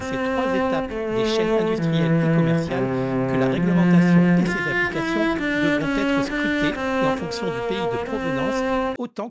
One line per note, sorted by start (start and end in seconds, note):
0.00 0.89 C4
0.90 1.78 A3
1.78 2.67 E3
2.68 3.55 C3
3.55 4.45 F3
4.47 4.92 F4
4.93 5.37 E4
5.38 5.81 D4
5.81 6.26 C#4
6.29 6.74 D4
6.75 7.18 C4
7.18 8.06 A#3
8.06 8.96 C4